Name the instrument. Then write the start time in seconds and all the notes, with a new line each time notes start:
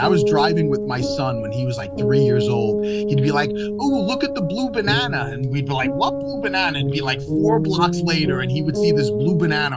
tuba
0.00 G#3
0.99 C#4
1.96 G#3
3.86 C#4
4.87 C#3
5.82 C#4
6.79 C#3
7.27 D#3
7.75 F3
8.24 F#3
8.72 G#3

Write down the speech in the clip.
I was driving with my son when he was like three years old, he'd be like, Oh, look at the blue banana. And we'd be like, What blue banana? It'd be like four blocks later, and he would see this blue banana